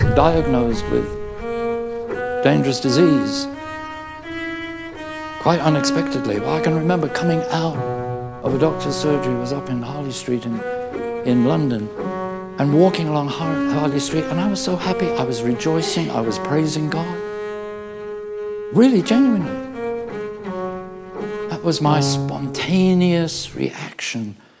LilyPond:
\new Staff \with { instrumentName = "double bass" } { \time 4/4 \tempo 4 = 85 b8 ais8 gis4 ais4 b4 | cis'4 dis'4 e'4 dis'4 | cis'4 ais4 b4 b,4 | fis2. b8 ais8 |
gis4 fis4 gis4 cis'4 | c'4 ais4 gis4 fis4 | gis2. cis'8 c'8 | ais8 gis8 fis4 gis4 cis4 | }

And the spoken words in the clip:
diagnosed with dangerous disease, quite unexpectedly, but I can remember coming out of a doctor's surgery, it was up in Harley Street in, in London and walking along Harley Street, and I was so happy. I was rejoicing, I was praising God. Really, genuinely. That was my spontaneous reaction